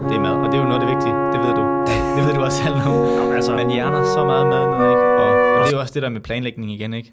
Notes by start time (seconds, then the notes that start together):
0.00 C#3 C#4 F4 C#5
2.86 A#3 F#4
3.80 F#3 F#4 A#4
4.76 B3 B4 D5